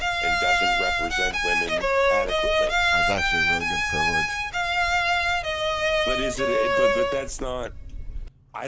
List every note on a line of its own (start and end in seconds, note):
0.00 1.10 F5
1.10 1.32 F#5
1.33 1.67 G#5
1.68 1.79 D#5
1.81 2.26 C#5
2.28 2.69 D#5
2.69 3.14 F5
3.17 3.60 G5
3.60 4.51 G#5
4.52 5.43 F5
5.43 6.34 D#5
6.37 7.28 C#5